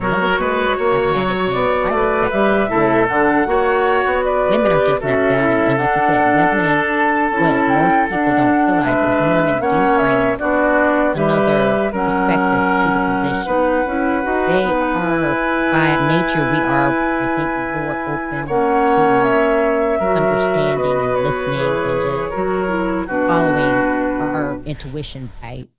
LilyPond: <<
  \new Staff \with { instrumentName = "flute" } { \time 4/4 \tempo 4 = 78 cis''2 d''4 e''4 | fis''4. d''4 e''4 fis''8~ | fis''8 a''4. g''8 fis''4 e''8~ | e''8 fis''8 e''8 d''4 e''4 fis''8~ |
fis''2.~ fis''8 gis''8~ | gis''1 | fis''4 e''2 dis''8 cis''8~ | cis''2 b'2 | }
  \new Staff \with { instrumentName = "oboe" } { \time 4/4 ais'8 b'8 cis''4. b'4 a'8~ | a'8 cis''4 b'4 a'4.~ | a'2.~ a'8 b'8~ | b'8 cis''4 fis'4 b'4 ais'8~ |
ais'4. b'2~ b'8~ | b'1 | cis''2 ais'4 b'4~ | b'4 ais'4 fis'2 | }
  \new Staff \with { instrumentName = "clarinet" } { \time 4/4 fis'2. g'8 e'8 | d'8 fis'4. g'8 fis'8 e'8 d'8~ | d'4. e'4 d'4.~ | d'8 cis'4 d'4 g'4 cis'8~ |
cis'4. dis'8 e'8 fis'8 dis'8 e'8~ | e'1 | cis'2 fis'2 | gis'4 fis'8 e'8 d'2 | }
  \new Staff \with { instrumentName = "bassoon" } { \time 4/4 fis8 gis8 ais8 fis8 b8 a8 g8 a8 | d8 ais8. b4~ b16 cis'4 d'8~ | d'4. cis'4 d'4 gis8~ | gis8 ais4 b4 g4 fis8~ |
fis4. b8 cis'8 dis'8 b8 e'8~ | e'1 | ais2 fis4 b4 | e4 fis4 b,2 | }
>>